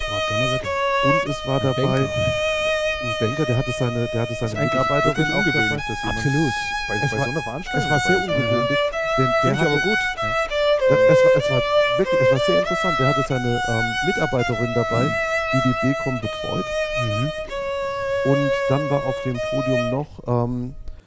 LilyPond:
\new Staff \with { instrumentName = "violin" } { \time 4/4 \tempo 4 = 96 dis''4 cis''4 dis''2~ | dis''2.~ dis''16 e''8.~ | e''16 fis''4 gis''2~ gis''8.~ | gis''16 fis''4 d''4 e''4 fis''8.~ |
fis''16 e''8 d''8 c''4 d''4 c''8 d''16~ | d''16 e''4 fis''4.~ fis''16 f''16 e''8.~ | e''2 dis''2 | cis''2. dis''4 | }